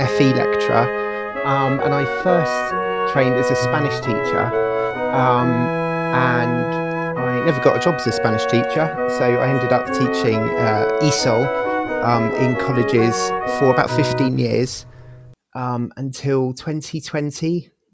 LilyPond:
<<
  \new Staff \with { instrumentName = "trumpet" } { \time 4/4 \tempo 4 = 134 dis''2. e''4 | fis''4 dis''4 cis''4 dis''4~ | dis''4 e''4 fis''2 | gis''1 |
dis''2 cis''2 | dis''2 cis''8 dis''8 e''4 | fis''2. e''4~ | e''8 dis''8 cis''4 dis''4 b'4 | }
  \new Staff \with { instrumentName = "horn" } { \time 4/4 c''2. cis''4~ | cis''4 b'4 ais'4 b'4~ | b'8 a'8 gis'4 cis''4 b'4~ | b'1~ |
b'2 cis''2 | b'2 a'4 gis'4 | cis''4 b'4. ais'8 gis'4 | fis'8 gis'8 ais'4 b'4 fis'4 | }
  \new Staff \with { instrumentName = "trombone" } { \time 4/4 gis'1 | fis'1~ | fis'4 e'2 dis'4 | e'1 |
fis'1~ | fis'2. e'4~ | e'4 dis'8 e'8 fis'8 dis'8 e'8 dis'8 | cis'4 fis'2 dis'4 | }
  \new Staff \with { instrumentName = "tuba" } { \time 4/4 gis2. cis'4 | ais4 b4 fis4 b4 | b,4 cis'8 b8 a4 b4 | e1 |
b2 ais2 | b2 c'4 cis'8 b8 | a4 b8 cis'8 dis'8 b8 cis'8 b8 | ais8 gis8 fis4 b4 b,4 | }
>>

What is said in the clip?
FE lecturer. Um, and I first trained as a Spanish teacher. Um, and I never got a job as a Spanish teacher. So I ended up teaching uh, ESOL um, in colleges for about 15 years um, until 2020.